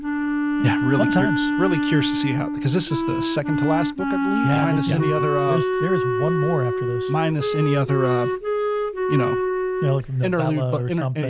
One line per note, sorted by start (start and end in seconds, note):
0.00 2.86 D4
2.86 3.39 E4
3.40 3.93 D4
3.95 4.96 C#4
4.96 7.33 F#4
7.37 7.85 G#4
7.85 8.37 F#4
8.40 8.93 G#4
8.93 9.98 F#4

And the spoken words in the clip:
Yeah, really, fun cur- times. really curious to see how because this is the second to last book, I believe, Yeah, minus this- any yeah. other, uh, There's, there is one more after this. minus any other, uh, you know, you know, like interlude, bu- or inter- something.